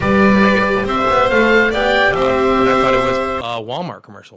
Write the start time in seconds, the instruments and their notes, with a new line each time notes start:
0.00 double bass G3, viola G4, violin B4, oboe D5
0.84 double bass C4, violin C5, oboe E5
1.09 double bass B3
1.29 double bass A3, viola A4, oboe F5
1.70 double bass B3, viola G4, violin D5, oboe G5
2.13 double bass C4, violin C5, oboe E5